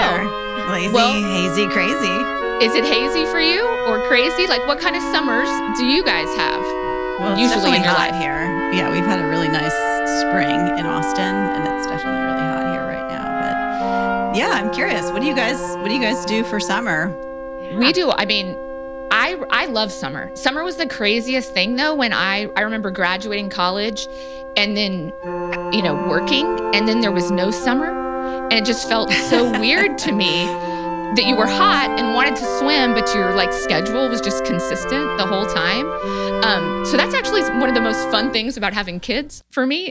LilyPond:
<<
  \new Staff \with { instrumentName = "flute" } { \time 4/4 \tempo 4 = 50 dis''4 e''4 fis''2 | a''4 ais''4 g''4 a''4 | f''4 g''4 e''4 f''4 | gis''4 a''4 g''2~ |
g''1~ | g''4 a''2 g''4~ | g''4 a''4 g''4 f''4 | e''4 d''2 c''4 | }
  \new Staff \with { instrumentName = "oboe" } { \time 4/4 c''4 cis''2 dis''4 | cis''4 b'2 a'4~ | a'4 g'2 gis'8 ais'8 | c''1~ |
c''1~ | c''1~ | c''2 b'8 c''8 d''4~ | d''8 c''4. b'4 g'4 | }
  \new Staff \with { instrumentName = "clarinet" } { \time 4/4 gis'2 fis'4 b'4 | e'4 fis'4 e'2 | d'2 c'2 | f'2 e'2~ |
e'1~ | e'4 f'2. | e'4 f'8 e'8 d'4 g'4~ | g'4 a'4 g'8 f'8 e'4 | }
  \new Staff \with { instrumentName = "bassoon" } { \time 4/4 gis4 cis'4 ais4 b4 | cis'4 dis'4 e'4 cis'4 | d'4 b4 c'4 gis8 g8 | f2 c'2~ |
c'1~ | c'4 f8 g8 a8 f8 c'4 | c4 f4 g8 a8 b4 | c'4 f4 g4 c4 | }
>>